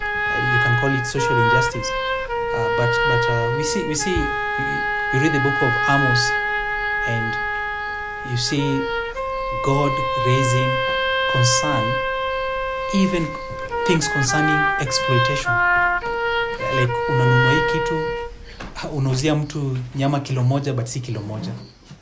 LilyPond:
\new Staff \with { instrumentName = "oboe" } { \time 4/4 \tempo 4 = 105 gis'2 ais'4 c''4 | ais'2. gis'4~ | gis'1~ | gis'2. ais'4 |
c''1~ | c''1 | ais'8 gis'8 g'4 c''4 f'4 | ais'4 c''8 ais'2~ ais'8 | }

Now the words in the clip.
Uh, you can call it social injustice, uh, but but uh, we see we see you, you read the book of Amos, and you see God raising concern, even things concerning exploitation. Like unanunua hii kitu unauzia mtu nyama kilo moja but si kilo moja.